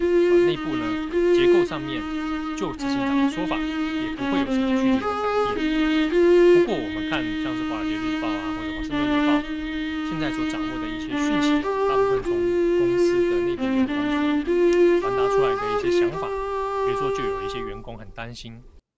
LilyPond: \new Staff \with { instrumentName = "viola" } { \time 4/4 \tempo 4 = 108 f'4 dis'4 f'4 dis'4~ | dis'4 cis'4 dis'4. cis'8 | c'4 gis'4 dis'4 f'4 | dis'1 |
d'4 dis'2. | d'4 g'4 f'2~ | f'8 c'8 d'4 f'4 g'4 | gis'8 f'8 g'2. | }